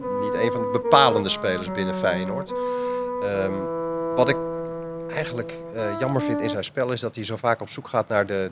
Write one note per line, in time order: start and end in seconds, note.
0.00 0.82 B3
0.82 1.23 A#3
1.23 1.64 G#3
1.65 2.47 F#3
2.47 3.29 B3
3.31 5.75 E3
5.75 6.16 E4
6.16 6.57 D4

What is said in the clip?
niet een van de bepalende spelers binnen Feyenoord. Ehm, wat ik eigenlijk jammer vind in zijn spel is dat hij zo vaak op zoek gaat naar de,